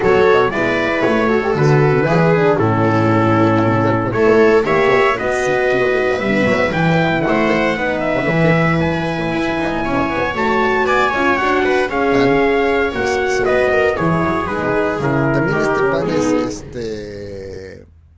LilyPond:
<<
  \new Staff \with { instrumentName = "trumpet" } { \time 4/4 \tempo 4 = 116 cis''4 d''4 cis''4 b'4~ | b'4 a'2. | cis''4 e''4 dis''2 | e''4 g''4 fis''4. e''8~ |
e''4 gis''2. | a''4 gis''4 fis''4 f''4~ | f''4 fis''4 dis''4 cis''4 | b'4 ais'2 gis'4 | }
  \new Staff \with { instrumentName = "viola" } { \time 4/4 a'4 b'4. a'4. | gis'4 e'2. | a'4 cis''4 b'2~ | b'2 c''4 b'4~ |
b'2. cis''4~ | cis''4 d''8 cis''4 b'8 cis''4~ | cis''2 b'8 ais'8 gis'4~ | gis'2 g'4 dis'4 | }
  \new Staff \with { instrumentName = "horn" } { \time 4/4 fis'4 e'4. fis'16 g'16 fis'4 | e'8 d'8 cis'2. | e'4 g'4 fis'2 | b4 e'2 dis'4 |
e'1 | fis'4. f'8 fis'4 gis'4~ | gis'4 fis'2 e'4 | dis'4 e'4 dis'8 cis'8 b4 | }
  \new Staff \with { instrumentName = "double bass" } { \time 4/4 fis4 gis4 a4 d4 | e4 a,2. | a4 ais4 b2 | g8 fis8 e4 a4 b4 |
e2 e'8 dis'8 cis'8 b8 | a4 b8 cis'8 d'4 cis'4~ | cis'4 ais4 b4 e8 fis8 | gis4 cis4 dis4 gis4 | }
>>